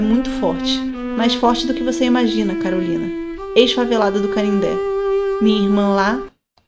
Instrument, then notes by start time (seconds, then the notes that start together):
viola
0.00 C4
0.93 B3
1.44 E4
3.37 G4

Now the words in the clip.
muito forte, mais forte do que você imagina, Carolina, ex-favelada do Canindé, minha irmã lá